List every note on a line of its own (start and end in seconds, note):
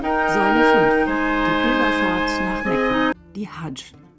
0.00 2.63 D#4
0.00 0.54 D#4
0.00 1.06 A#4
0.00 1.07 G5
0.54 1.06 D#3
1.06 2.63 G#3
1.06 2.63 C5
1.06 3.12 G#5
2.63 3.12 C4
2.63 2.90 G#4
2.63 3.12 D#5
2.90 3.12 D#4